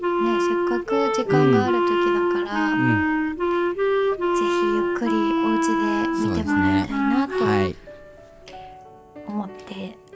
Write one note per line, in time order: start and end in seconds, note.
0.00 0.83 F4
0.85 1.25 A4
1.25 1.63 G4
1.63 2.47 F4
2.52 3.35 D#4
3.36 3.74 F4
3.74 4.16 G4
4.18 5.01 F4
5.02 6.43 E4
6.43 6.85 D4
6.87 7.27 C#4
7.27 7.69 F#4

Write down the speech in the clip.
ねせっかく時間がある時だから、うん。ぜひゆっくりお家で見てもらいたいなとはい。思って